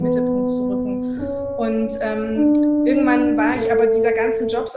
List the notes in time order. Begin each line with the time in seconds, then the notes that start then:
0.00 B3
1.18 C#4
2.35 D4
3.57 A3